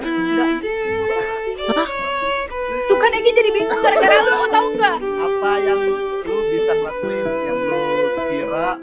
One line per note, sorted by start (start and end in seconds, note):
0.03 0.61 E4
0.61 1.55 A4
1.57 1.85 D5
1.85 2.47 C#5
2.50 3.12 B4
3.15 4.99 A4
4.99 6.24 G4
6.26 6.88 A4
6.88 8.73 B4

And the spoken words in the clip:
Enggak gitu Apa sih? Tuh kan Egi jadi bingung gara-gara lu tahu nggak? apa yang lu bisa ngelakuin yang lu kira